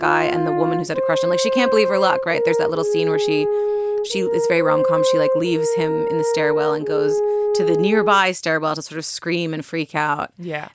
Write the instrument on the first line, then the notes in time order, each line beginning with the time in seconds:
horn
0.00 F4
0.92 C5
2.30 A#4
2.72 G#4
4.10 A#4
4.55 C5
5.44 A#4
6.80 G#4